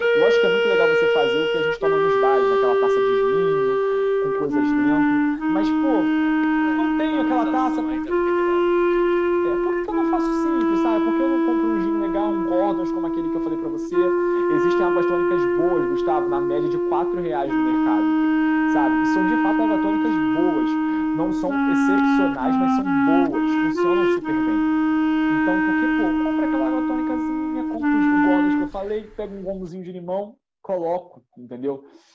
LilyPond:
\new Staff \with { instrumentName = "clarinet" } { \time 4/4 \tempo 4 = 67 ais'2 g'2~ | g'4 d'4 dis'2~ | dis'4 f'2 e'4~ | e'2.~ e'8 f'8~ |
f'2.~ f'8 dis'8~ | dis'1 | cis'4 c'8 cis'8 dis'8 f'8 dis'4~ | dis'2. d'4 | }